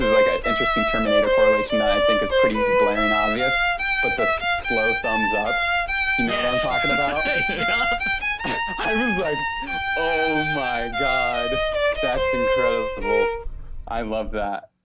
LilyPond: \new Staff \with { instrumentName = "violin" } { \time 4/4 \tempo 4 = 143 c''4 e''4. d''8 c''4 | d''4. c''8 b'4 e''4 | f''4 g''4 e''8 f''8 g''4 | a''4 f''4 g''4 dis''4 |
f''4 g''4 f''4 g''8 gis''8 | ais''4 gis''4 ais''4 g''4~ | g''2 f''4 dis''4 | d''8 dis''8 c''2 ais'4 | }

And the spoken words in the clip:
is like an interesting Terminator correlation that I think is pretty blaring obvious. But the slow thumbs up, you know Yes. what I'm talking about? Yup. I was like, oh my god, that's incredible. I love that.